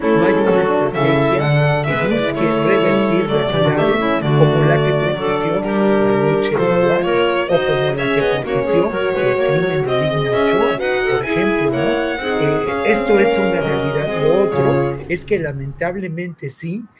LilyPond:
<<
  \new Staff \with { instrumentName = "violin" } { \time 4/4 \tempo 4 = 128 a'2 e''4 fis''4 | e''8 d''8 cis''2 d''4 | e''4 d''2. | ais'2 c''4 cis''4 |
dis''4 e''8 dis''8 cis''2~ | cis''4 dis''4 e''4 fis''4 | gis''4 fis''2 f''4~ | f''4 dis''2 cis''4 | }
  \new Staff \with { instrumentName = "clarinet" } { \time 4/4 e'4 fis'4 a'2 | b'4 a'2~ a'8 g'16 fis'16 | g'8 e'8 fis'2 a'4 | g'2 a'4 ais'4 |
c''4 cis''4 fis'8 gis'8 ais'8 b'8 | cis''4 dis''4. cis''8 b'8 a'8 | gis'4 cis''4 gis'2 | ais'2 gis'2 | }
  \new Staff \with { instrumentName = "horn" } { \time 4/4 cis'4. d'8 e'4 d'4 | b8 e'2~ e'8 a8 d'8~ | d'8 cis'8 a2 d'4~ | d'2 f'2 |
fis'4 gis'4 cis'4 fis'4~ | fis'4. gis'4. fis'4 | e'2 dis'4 cis'4~ | cis'2 c'4 f'4 | }
  \new Staff \with { instrumentName = "double bass" } { \time 4/4 a8 gis8 fis4 cis4 d4 | gis4 a4 g4 fis8 e16 d16 | a4 d2 fis4 | g2 f4 ais4 |
dis'4 cis'8 b8 ais8 gis8 fis8 gis8 | ais8 fis8 c'4 cis'4 dis'4 | e'4 ais4 c'4 cis'8 c'8 | ais8 gis8 fis4 gis4 cis4 | }
>>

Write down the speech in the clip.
no hay una estrategia que busque revertir realidades como la que propició la noche de Iguala o como la que propició el crimen de Digna Ochoa, por ejemplo, ¿no? Eh, esto es una realidad. Lo otro es que lamentablemente sí,